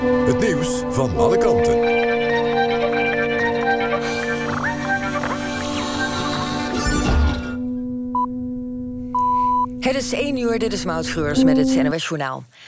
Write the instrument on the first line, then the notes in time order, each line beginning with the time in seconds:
tuba
0.00 B3
1.15 A#3
4.53 B3
11.35 C4